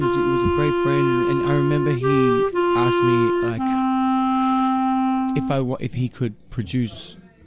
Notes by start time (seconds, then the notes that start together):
0.00 F4
2.00 G4
2.51 F4
3.56 C4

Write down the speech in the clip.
Was it was a great friend, and I remember he asked me like if I if he could produce